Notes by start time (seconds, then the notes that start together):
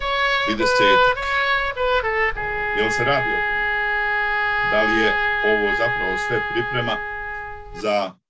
0.00 C#5
0.59 B4
1.15 C#5
1.76 B4
2.03 A4
2.35 G#4